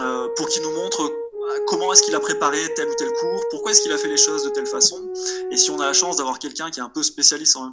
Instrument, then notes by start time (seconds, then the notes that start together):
horn
0.00 A#4
1.32 G#4
2.66 A#4
3.55 G#4
4.91 F#4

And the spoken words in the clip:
pour qu'il nous montre comment est-ce qu'il a préparé tel ou tel cours, pourquoi est-ce qu'il a fait les choses de telle façon. Et si on a la chance d'avoir quelqu'un qui est un peu spécialiste en même